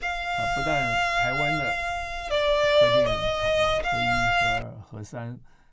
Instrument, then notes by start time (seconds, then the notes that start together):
violin
0.01 F5
2.30 D5
3.06 D#5
3.83 F5